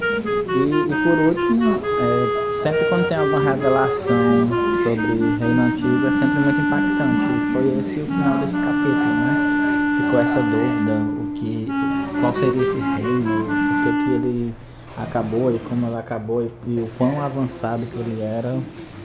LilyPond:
\new Staff \with { instrumentName = "clarinet" } { \time 4/4 \tempo 4 = 134 ais'8 gis'8 fis'8 f'8 dis'4 f'8 fis'8 | gis'2 ais'4 g'4 | gis'4 g'4 f'4 dis'8 d'8 | dis'4 d'2.~ |
d'2 cis'4 d'4~ | d'1~ | d'2 cis'4 d'8 fis'8 | g'8 cis'8 fis'8 e'8 d'2 | }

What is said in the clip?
E, e por último, é, sempre quando tem alguma revelação sobre Reino Antigo é sempre muito impactante. E foi esse o final desse capítulo, né? Ficou essa dúvida, o que, qual seria esse reino, por que, que ele acabou e como ele acabou e, e o quão avançado que ele era.